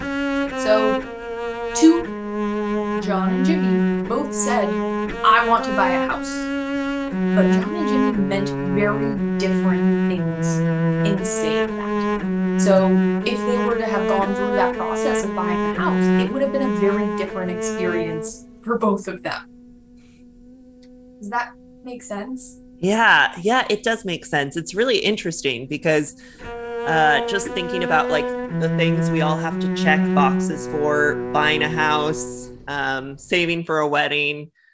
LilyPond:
\new Staff \with { instrumentName = "cello" } { \time 4/4 \tempo 4 = 59 cis'8 c'8 ais4 gis4 fis4 | gis4 ais8 c'8 cis'4 fis8 gis8 | cis4 fis4 e4 a8 gis8 | fis4 gis8 a8 b8 a8 gis8 fis8 |
gis4 a4 b2~ | b1~ | b2 ais4 b4 | e4 fis4 b,2 | }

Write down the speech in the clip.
So, two, John and Jimmy both said, I want to buy a house. But John and Jimmy meant very different things in saying that. So if they were to have gone through that process of buying the house, it would have been a very different experience for both of them. Does that make sense? Yeah, yeah, it does make sense. It's really interesting because uh, just thinking about like the things we all have to check boxes for buying a house, um, saving for a wedding,